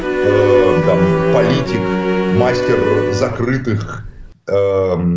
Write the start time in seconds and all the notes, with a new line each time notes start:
0.00 B3 D4 F#4 B4
0.81 E3 C#4 G4
1.62 F#3 F#4 A#4
2.45 B2 D4 B4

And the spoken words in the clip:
э, там, политик, мастер закрытых э,